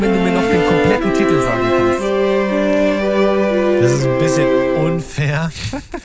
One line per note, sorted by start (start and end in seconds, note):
0.00 0.50 A3
0.00 0.48 C4
0.00 1.00 A4
0.00 1.00 F5
0.48 1.02 B3
0.48 0.96 D4
0.96 1.46 E4
0.96 1.51 G4
0.96 2.00 E5
1.03 1.98 C4
1.52 2.00 F4
1.52 3.00 C5
1.98 3.98 G3
1.98 2.50 G4
1.98 3.99 D5
2.50 3.00 D4
3.00 3.49 G4
3.00 4.00 B4
3.49 3.99 F4
3.99 5.02 C3
3.99 5.00 E4
3.99 5.02 G4
3.99 4.99 C5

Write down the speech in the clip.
wenn du mir noch den kompletten Titel sagen kannst. Das ist ein bisschen unfair.